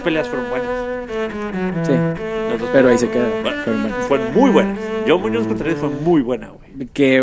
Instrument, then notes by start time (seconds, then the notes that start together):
cello
0.00 B3
1.08 A3
1.31 G#3
1.53 F#3
1.73 E3
2.17 A3
2.59 B3
3.02 A3
3.47 D4
3.67 C#4
3.89 B3
4.10 A3
4.34 G3
4.75 A3
5.21 A2
5.61 D3